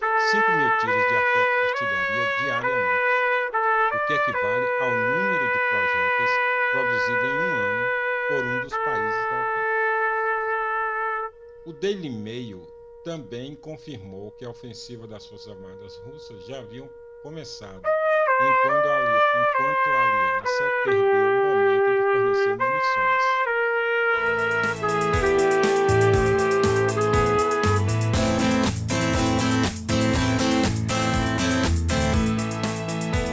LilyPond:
\new Staff \with { instrumentName = "trumpet" } { \time 4/4 \tempo 4 = 69 a'4 b'4 cis''4 b'4 | a'8 d''8 b'2.~ | b'2 a'2~ | a'4 ais'2.~ |
ais'1~ | ais'8 dis''8 c''8 d''4 c''4 b'8 | g'2 c''4 ais'4~ | ais'8 gis'8 g'2 gis'4 | }